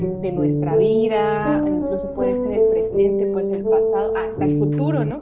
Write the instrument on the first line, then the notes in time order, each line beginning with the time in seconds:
tuba
0.00 F#3
0.35 D3
0.69 A3
1.44 D4
1.80 C#4
2.18 B3
2.54 A3
2.93 G3
3.63 A3
4.37 D3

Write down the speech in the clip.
de nuestra vida, incluso puede ser el presente, puede ser el pasado, hasta el futuro, ¿no?